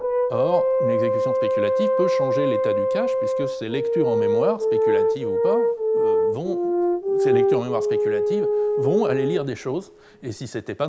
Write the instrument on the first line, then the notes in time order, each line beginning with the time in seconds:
horn
0.00 B4
0.30 C5
3.68 A#4
4.57 A4
5.18 A#4
5.77 A4
6.43 F4
7.02 G4
7.65 G#4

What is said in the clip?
Or, une exécution spéculative peut changer l'état du cache, puisque ces lectures en mémoire, spéculatives ou pas, vont, ces lectures en mémoire spéculatives vont aller lire des choses, et si ce n'était pas